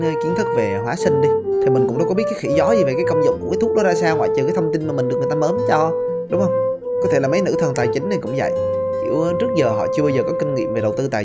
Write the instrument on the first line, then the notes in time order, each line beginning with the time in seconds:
horn
0.00 A#4
0.97 A4
1.43 G4
1.92 A4
2.14 D5
2.43 C#5
2.90 B4
3.39 A4
4.85 B4
6.29 C5
6.81 B4
7.23 C5
7.50 B4
7.74 A4
7.98 B4
8.23 C5